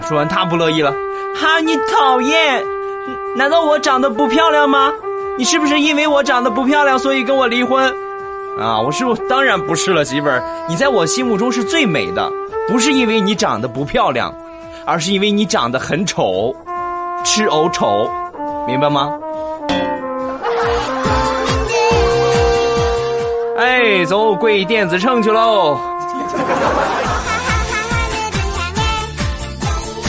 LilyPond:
\new Staff \with { instrumentName = "trombone" } { \time 4/4 \tempo 4 = 72 e'4 g'4 a'4 g'4~ | g'4 a'4 g'8 f'8 e'8 f'8 | g'2~ g'8 f'8 g'4 | e'4 g'2 a'4 |
e'1 | f'2 d'4 dis'8 d'8 | c'8 ais8 c'4 ais2~ | ais8 c'8 d'8 dis'8 f'2 | }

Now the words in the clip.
说完，他不乐意了。哈，你讨厌！难道我长得不漂亮吗？你是不是因为我长得不漂亮，所以跟我离婚？啊！我是我当然不是了，媳妇儿，你在我心目中是最美的，不是因为你长得不漂亮，而是因为你长得很丑，吃藕丑，明白吗？哎，走，跪电子秤去喽！